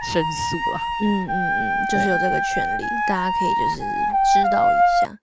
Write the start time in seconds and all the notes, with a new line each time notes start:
0.00 A#5
1.27 G5
2.80 G#5
3.12 A#5
3.79 G#5
4.12 G5
4.43 F5